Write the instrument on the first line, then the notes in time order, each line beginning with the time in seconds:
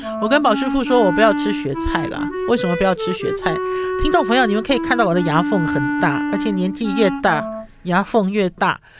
clarinet
0.00 A3
0.41 C#4
0.82 D4
1.71 E4
2.12 D4
2.29 F#4
2.54 B4
2.96 A4
3.19 G4
3.39 F#4
4.66 E4
5.10 D4
6.79 C#4
7.23 A3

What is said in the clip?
我跟宝师傅说，我不要吃雪菜啦。为什么不要吃雪菜？听众朋友，你们可以看到我的牙缝很大，而且年纪越大，牙缝越大。